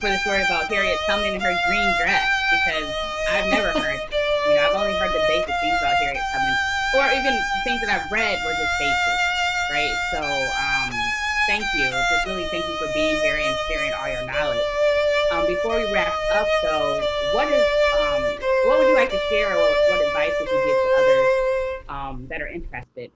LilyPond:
\new Staff \with { instrumentName = "violin" } { \time 4/4 \tempo 4 = 88 g''4 dis''4 f''4 g''4 | dis''2 d''4 dis''4 | f''4 g''2. | f''2. g''4 |
gis''4 g''8 f''8 dis''2~ | dis''4 d''2 dis''4~ | dis''4 d''2 c''4 | d''2 c''2 | }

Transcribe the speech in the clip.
for the story about Harriet Tubman and her green dress because I've never heard it. You know, I've only heard the basic things about Harriet Tubman, or even things that I've read were just basic, right? So, um, thank you. Just really thank you for being here and sharing all your knowledge. Um, before we wrap up, though, what is um, what would you like to share, or what advice would you give to others um, that are interested